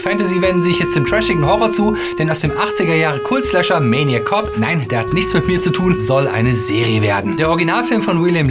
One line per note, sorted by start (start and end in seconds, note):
0.00 2.40 F4
2.44 4.84 G#4
4.85 7.22 F#4
7.22 8.42 E4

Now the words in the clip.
Fantasy wenden sich jetzt dem trashigen Horror zu, denn aus dem 80er Jahre Kultslasher Maniac Cop, nein, der hat nichts mit mir zu tun, soll eine Serie werden. Der Originalfilm von William